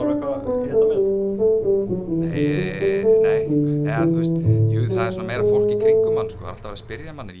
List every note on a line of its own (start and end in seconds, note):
0.00 0.21 D4
0.21 0.44 C#4
0.45 0.68 B3
0.72 0.94 A3
0.94 1.38 G3
1.38 1.61 A3
1.63 1.86 G3
1.89 2.07 F#3
2.07 2.30 E3
2.33 2.56 D3
2.56 2.79 F#3
2.79 3.02 G3
3.02 3.46 A3
3.46 3.93 D3
3.97 4.43 E3
4.44 4.88 A2
4.88 5.35 F#3
5.36 5.80 G#3
5.80 6.27 A3